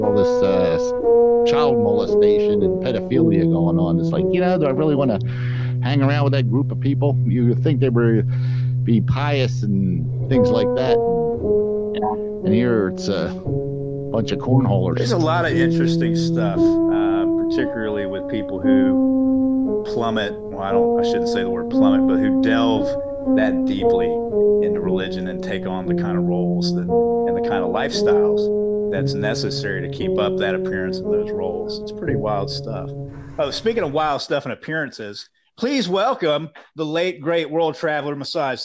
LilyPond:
\new Staff \with { instrumentName = "tuba" } { \time 4/4 \tempo 4 = 58 b4 ais4 gis8 fis8 e4 | fis4 b,2.~ | b,2 b8 ais8 gis4 | fis4 cis4 b,4 e4 |
e'4 cis'4 c'4 gis4 | ais4 c'4 cis'8 c'8 ais8 gis8 | fis4 f4 ais4 gis4 | cis4 fis4 gis4 cis4 | }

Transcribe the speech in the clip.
all this uh, child molestation and pedophilia going on. It's like, you know, do I really want to hang around with that group of people? You would think they were be pious and things like that, and Yeah. and here it's a bunch of cornholers. There's a lot of interesting stuff, uh, particularly with people who plummet. Well, I don't, I shouldn't say the word plummet, but who delve that deeply into religion and take on the kind of roles that and the kind of lifestyles that's necessary to keep up that appearance in those roles. It's pretty wild stuff. Oh, speaking of wild stuff and appearances, please welcome the late great world traveler, massage